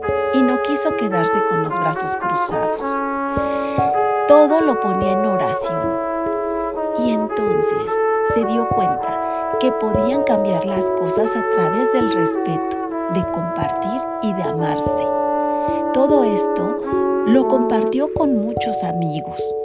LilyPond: \new Staff \with { instrumentName = "trombone" } { \time 4/4 \tempo 4 = 107 gis'2 a'4 f'8 fis'8 | f'8 dis'8 cis'2 gis'4 | fis'2 e'2 | dis'4 gis'4 a'4 fis'4 |
e'2 dis'4 e'4 | a'2 fis'4 e'4~ | e'2 d'2~ | d'2 cis'4 a4 | }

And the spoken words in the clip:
y no quiso quedarse con los brazos cruzados. Todo lo ponía en oración. Y entonces se dio cuenta que podían cambiar las cosas a través del respeto, de compartir y de amarse. Todo esto lo compartió con muchos amigos,